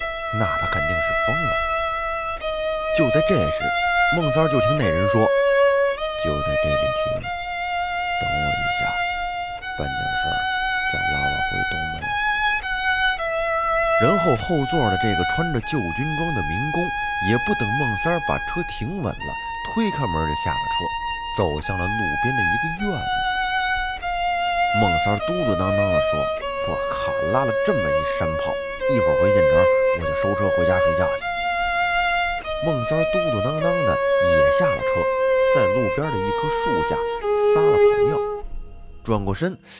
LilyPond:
\new Staff \with { instrumentName = "violin" } { \time 4/4 \tempo 4 = 50 e''2 dis''4 f''8 dis''8 | cis''4 dis''4 f''2 | fis''2 gis''8 fis''8 e''4 | fis''4 gis''2. |
ais''2 gis''4 fis''4 | f''4 dis''4 cis''2 | c''4 cis''4 f''4 dis''4 | cis''4 c''4 ais'4 gis'4 | }